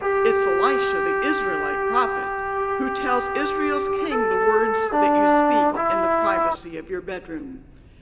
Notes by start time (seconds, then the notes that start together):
0.01 G4
4.10 A4
4.92 D4
5.76 E4